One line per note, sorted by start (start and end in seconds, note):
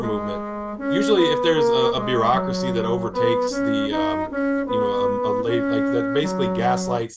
0.00 0.78 G#3
0.78 1.15 C#4
1.15 1.54 B3
1.54 1.93 A#3
1.97 2.32 G#3
2.32 3.10 F#3
3.12 3.50 B3
3.50 3.89 C#4
3.90 4.29 D#4
4.30 4.66 C#4
4.66 5.44 B3
5.47 6.22 C#4
6.22 7.00 F#3